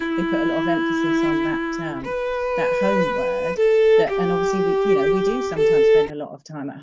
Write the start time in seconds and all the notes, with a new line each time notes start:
0.00 E4
2.04 B4
3.56 A4
4.09 G4
5.56 A4